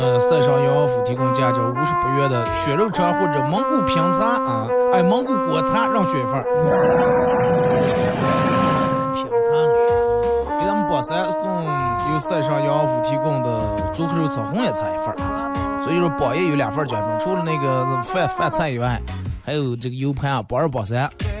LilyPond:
\new Staff \with { instrumentName = "trombone" } { \time 4/4 \tempo 4 = 103 b2 c'4 f'4 | e'4 d'4 c'2 | b4 c'2 b4~ | b2 c'2 |
ais2 d'4 dis'4 | f'4 dis'2. | cis'4 dis'4 cis'2~ | cis'4 dis'4 f'4 fis'8 f'16 dis'16 | }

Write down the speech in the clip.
塞上羊王府提供价值五十八元的血肉肠或者蒙古平餐啊，哎，蒙古果餐让选一份儿。平餐，给咱们榜三送由塞上羊王府提供的猪口肉炒红叶菜一份儿啊。所以说榜一有两份奖品，除了那个饭饭菜以外，还有这个 U 盘啊，榜二榜三。